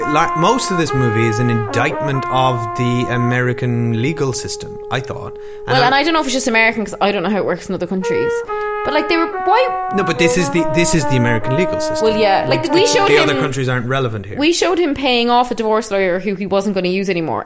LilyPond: \new Staff \with { instrumentName = "trombone" } { \time 4/4 \tempo 4 = 142 f'2 gis'2 | cis'8 dis'8 f'2. | gis'1~ | gis'1~ |
gis'2. ais'4 | gis'2 fis'2 | b8 cis'8 dis'4 d'4 dis'4~ | dis'2 d'4 g'4 | }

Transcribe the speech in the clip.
Like most of this movie is an indictment of the American legal system. I thought. Well, and I don't know if it's just American because I don't know how it works in other countries. But like they were, why? no, but this is the this is the American legal system. Well, yeah, like, we it's- showed the him- other countries aren't relevant here. We showed him paying off a divorce lawyer who he wasn't going to use anymore,